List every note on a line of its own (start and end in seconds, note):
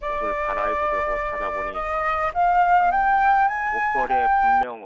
0.01 1.73 D5
1.73 2.31 D#5
2.34 2.91 F5
2.91 3.47 G5
3.47 4.06 G#5
4.08 4.63 G5